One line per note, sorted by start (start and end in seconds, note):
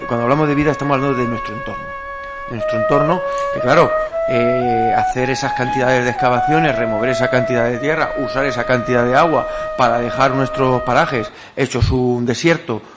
0.00 2.55 C#5
2.56 3.08 D#5
3.08 3.57 C#5
3.57 4.08 D#5
4.10 4.61 E5
4.61 5.12 F#5
5.15 6.15 G#5
6.15 6.66 F#5
6.66 7.69 E5
7.71 11.29 D#5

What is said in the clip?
Y cuando hablamos de vida estamos hablando de nuestro entorno. De nuestro entorno, que claro, eh, hacer esas cantidades de excavaciones, remover esa cantidad de tierra, usar esa cantidad de agua para dejar nuestros parajes hechos un desierto,